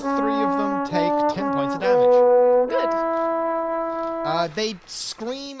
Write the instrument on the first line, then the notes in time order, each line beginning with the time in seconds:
trombone
0.00 C#4
0.90 D4
1.35 C#4
1.80 B3
2.68 E4